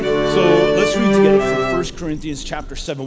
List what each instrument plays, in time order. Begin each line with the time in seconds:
0.00 cello D3, viola A3, violin F#4 D5
0.90 cello G3, viola G3, violin G4
1.37 cello C3, violin E5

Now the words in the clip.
So let's read together from 1 Corinthians chapter 7.